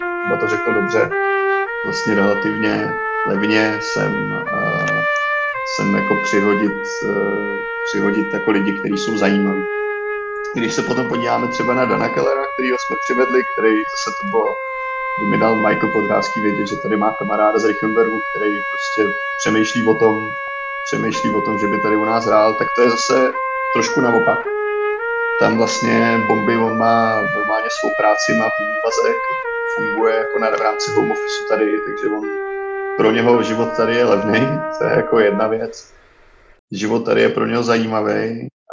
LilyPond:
\new Staff \with { instrumentName = "trumpet" } { \time 4/4 \tempo 4 = 54 f'4 g'8 ais'4 a'8 ais'4 | d''4 c''4 ais'2 | gis'4. ais'8 c''4 cis''4~ | cis''4 c''2 cis''4~ |
cis''2. c''4 | cis''4 c''8 ais'8 gis'8 ais'8 c''4 | d''4 dis''4 c''8 ais'8 gis'4~ | gis'4 g'4 dis'2 | }